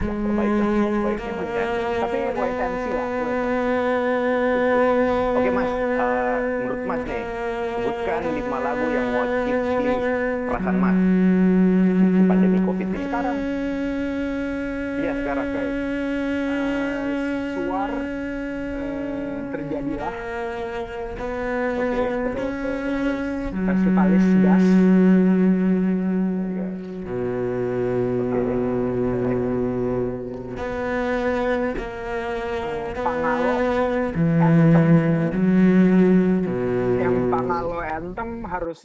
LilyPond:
\new Staff \with { instrumentName = "cello" } { \time 4/4 \tempo 4 = 51 gis4 ais4 b2~ | b2 ais4 b4~ | b4 fis2 cis'4~ | cis'1~ |
cis'4 ais4 b4 cis'4 | fis2. b,4~ | b,2 b4 ais4 | b4 e4 fis4 b,4 | }